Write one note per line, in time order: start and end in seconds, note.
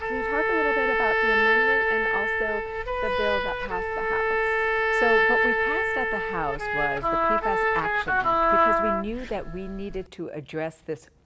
0.00 2.86 A4
2.86 3.68 B4
3.69 6.58 A4
6.58 7.00 G#4
7.02 7.41 E4
7.41 7.82 A4
7.82 8.03 G#4
8.07 8.23 F#4
8.23 9.05 E4